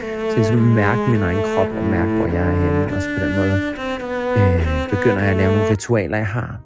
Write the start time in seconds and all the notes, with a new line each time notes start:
0.00 A3
0.57 G#3
1.15 A3
1.70 A2
2.31 D3
2.89 D4
3.76 C4
4.00 B3
4.64 C4
4.89 B3
5.20 A3